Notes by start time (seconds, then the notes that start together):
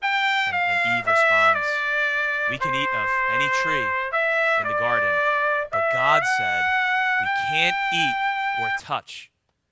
0.02 G5
0.52 F5
1.06 E5
1.54 D5
2.60 C5
4.11 E5
4.64 D5
5.72 E5
6.21 F#5
7.24 G5